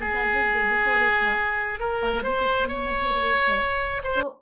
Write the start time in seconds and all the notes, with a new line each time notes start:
0.00 G#4
1.79 A#4
2.23 C5
2.67 C#5
4.03 C5